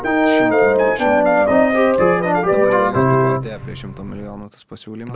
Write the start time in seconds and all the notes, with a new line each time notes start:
0.00 D#4 A#4 G5
0.49 A3 C5 F5
0.77 G#5
0.98 B3 D4 D5 G5
1.24 F5
1.46 C4 D#4 D#5
1.73 G4 C5
1.97 F3 G#4 D5
2.18 D4 B4 D#5
2.33 A4 F5
2.42 G3 G4 B4 D5
2.71 F4
2.92 C3 E4 G4 C5